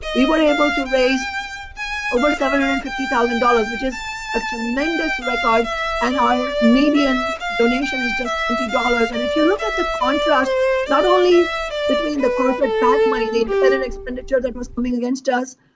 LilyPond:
\new Staff \with { instrumentName = "violin" } { \time 4/4 \tempo 4 = 138 dis''4 f''4 g''2 | gis''4 f''8 e''8 f''8 g''4.~ | g''4 a''2 g''4 | f''4 e''4 d''2 |
e''4 f''4 g''4 e''4 | f''4 d''4 e''4 d''4 | c''4 d''4 e''4 d''4 | b'4 a'2 g'4 | }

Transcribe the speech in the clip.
We were able to raise over $750,000, which is a tremendous record. And our median donation is just $20. And if you look at the contrast, not only between the corporate PAC money, the independent expenditure that was coming against us,